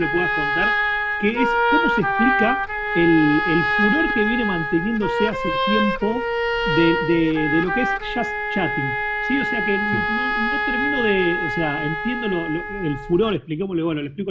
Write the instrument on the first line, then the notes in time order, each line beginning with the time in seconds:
oboe
0.00 G#4
1.35 A#4
2.01 G4
2.67 G#4
5.01 A#4
5.32 C5
6.00 A#4
7.34 G#4
7.66 G4
8.00 G#4